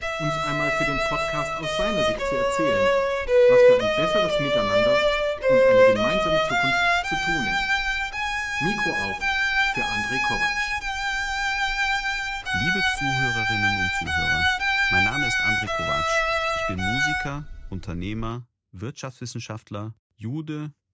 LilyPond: \new Staff \with { instrumentName = "violin" } { \time 4/4 \tempo 4 = 111 e''2. dis''4 | cis''2 b'4 dis''4 | d''2 c''4 dis''4 | f''4 g''2 gis''4~ |
gis''4 g''4 gis''2 | g''2. fis''4 | g''2 fis''4 g''4 | fis''4 e''2 fis''4 | }